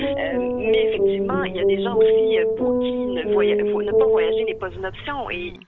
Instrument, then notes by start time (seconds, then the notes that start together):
tuba
0.00 C#4
0.31 B3
0.63 A3
0.97 G3
1.30 F#3
1.59 G3
1.92 A3
2.58 B3
3.23 G#3
3.90 A3